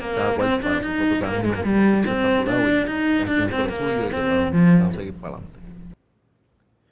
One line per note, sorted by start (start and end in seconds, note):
0.00 0.40 A#3
0.40 0.61 C4
0.62 0.82 D4
0.82 1.23 D#4
1.24 1.44 A#3
1.44 1.54 G#3
1.54 1.63 A#3
1.63 2.04 G3
2.06 2.46 C4
2.46 2.87 D4
2.87 3.27 D#4
3.27 3.47 D4
3.51 3.69 C4
3.69 4.10 A#3
4.12 4.52 C4
4.52 4.93 F3